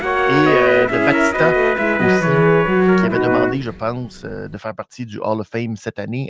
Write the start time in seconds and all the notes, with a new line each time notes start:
0.00 A#3 F#4 C#5 F#5
0.44 B3 D#5
0.66 B4
0.87 C#4 E4 G#4 E5
1.12 A#4
1.32 B3 F#4 B4 D#5
1.54 A3
1.77 G#3 E4 E5
1.99 F#3 F#4 D#5
2.20 E3 G#4 C#5
2.67 F#3 F#4
2.87 A#4
3.01 E4
3.10 B2 D#4 F#4 B4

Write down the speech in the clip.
et de Batista aussi, qui avait demandé, je pense, de faire partie du Hall of Fame cette année.